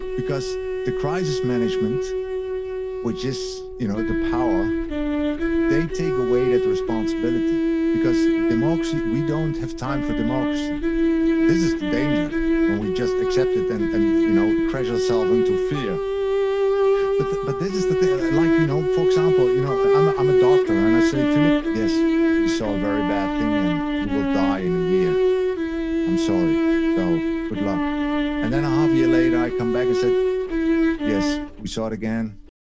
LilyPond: \new Staff \with { instrumentName = "viola" } { \time 4/4 \tempo 4 = 61 fis'1 | e'4 d'8 e'8 fis'4 e'4~ | e'2 d'4 e'4 | d'8 e'8 fis'4 e'4 fis'4 |
g'2 fis'8 e'8 fis'4 | g'8 fis'8 e'8 d'8 e'4 d'4~ | d'8 cis'8 fis'4 e'2 | d'4 e'4 fis'4 e'8 d'8 | }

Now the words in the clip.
because the crisis management, which is, you know, the power, they take away that responsibility because democracy, we don't have time for democracy. So this is the danger when we just accept it and, and, you know, crash ourselves into fear. But, but this is the thing, uh, like, you know, for example, you know, I'm a, I'm a doctor and I say, Philip, yes, we saw a very bad thing and you will die in a year. I'm sorry. So good luck. And then a half year later, I come back and said, yes, we saw it again